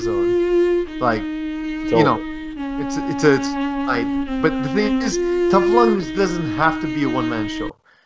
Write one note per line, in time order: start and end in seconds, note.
0.00 0.86 F4
0.86 2.56 D#4
2.56 4.26 C#4
4.26 5.11 C4
5.11 5.96 F4
6.00 7.69 D#4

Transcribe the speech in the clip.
Zone, like it's you over. know, it's it's a it's right. But the thing is, Tough Lungs doesn't have to be a one man show.